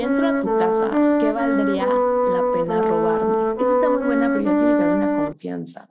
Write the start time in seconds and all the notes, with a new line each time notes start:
0.00 C#4
0.44 A3
0.91 D4
1.34 C#4
1.77 B3
2.67 A3
3.56 B3
3.98 C#4
4.43 D4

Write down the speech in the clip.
entro a tu casa, ¿qué valdría la pena robarme. Eso está muy buena, pero ya tiene que haber una confianza,